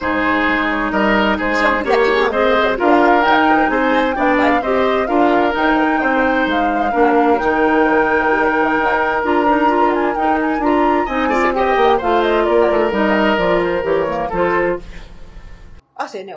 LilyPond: <<
  \new Staff \with { instrumentName = "flute" } { \time 4/4 \tempo 4 = 130 c''4. cis''8 dis''4 c''4 | ais'8 gis'8 dis''4 f''4 g''4 | gis''4 g''8 f''8 dis''4 f''4 | g''2 f''2 |
g''1 | ais''4. gis''8 g''8 gis''8 ais''4 | gis''4 g''4 f''8 dis''8 d''4 | dis''4 d''8 c''8 cis''4 c''4 | }
  \new Staff \with { instrumentName = "oboe" } { \time 4/4 gis'2 ais'4 gis'4 | cis''4 c''4 ais'2 | c''4 d''4 c''4 ais'4~ | ais'4 c''2 ais'4~ |
ais'1~ | ais'1 | dis''8 d''8 dis''4 c''4 ais'4~ | ais'2. a'4 | }
  \new Staff \with { instrumentName = "clarinet" } { \time 4/4 dis'1 | g'4 gis'4 f'4 dis'4~ | dis'4 d'4 g'4 f'4 | dis'2. d'4 |
dis'1 | f'8 dis'8 f'4 dis'4 f'4 | dis'8 f'8 g'4 f'2 | dis'4 f'4 g'8 ais8 f'4 | }
  \new Staff \with { instrumentName = "bassoon" } { \time 4/4 gis,4 gis4 g4 gis4 | ais4 c'4 d'4 dis'4 | c'4 b4 c'4 d'4 | dis'4 c'4 gis4 ais4 |
dis2. dis'4 | d'2 dis'4 d'4 | c'4. ais8 a4 ais8 a8 | g4 f4 e4 f4 | }
>>